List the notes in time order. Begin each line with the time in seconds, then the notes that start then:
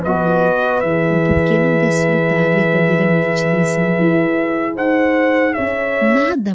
0.00 F#4 B4 D#5
0.07 B3
0.80 E3 G#4 E5
3.98 E4
4.75 D#4 C5 F#5
5.53 C#4 C#5 E5